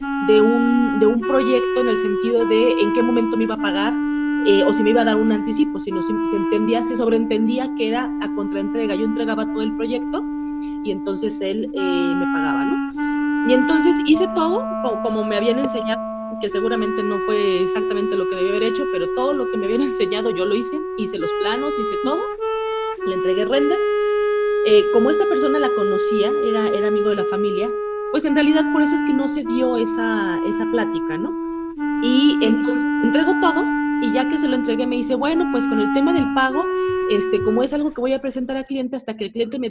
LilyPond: \new Staff \with { instrumentName = "clarinet" } { \time 4/4 \tempo 4 = 51 cis'4 fis'4 e'4 d'4~ | d'4 e'4 d'2~ | d'2 cis'4 d'4 | a2 fis'2~ |
fis'2 gis'4 a'8 fis'8 | gis'1 | d'4 e'2 d'4~ | d'2 cis'4 fis'4 | }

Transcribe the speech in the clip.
de un, de un proyecto en el sentido de en qué momento me iba a pagar, eh, o si me iba a dar un anticipo, sino si se entendía, se sobreentendía que era a contraentrega. Yo entregaba todo el proyecto y entonces él eh, me pagaba, ¿no? Y entonces hice todo como, me habían enseñado, que seguramente no fue exactamente lo que debía haber hecho, pero todo lo que me habían enseñado yo lo hice, hice los planos, hice todo, le entregué renders. Eh, como esta persona la conocía, era, era amigo de la familia, pues en realidad por eso es que no se dio esa, esa plática, ¿no? Y entonces entrego todo, y ya que se lo entregué, me dice, bueno, pues con el tema del pago, este, como es algo que voy a presentar al cliente, hasta que el cliente me